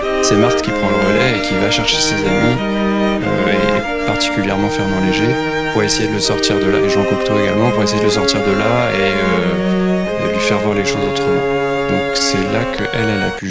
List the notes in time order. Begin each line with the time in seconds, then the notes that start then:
0.00 C4 D#4 G4 D#5
0.32 A#3
0.63 G#3 C5 F5
1.24 A#3 D4 A#4
1.91 D#3 D#4 G5
2.24 D4 F5
2.56 G3 D#4 D#5
3.21 G#3 C5 F5
3.82 A#3 D4 A#4
4.47 D#3 D#4 G5
6.23 D#4 G4 D#5
6.84 C4 C5
7.48 G#3 G#4
8.11 C#4 C#5 F5
8.45 C4
8.77 A#3 A#4
9.11 G#3
9.41 F#3 D#5
10.03 G#3 G#4 C5
10.68 C#3 C#5 F5
12.14 C#4
12.45 C4
12.74 A#3 A#4 F#5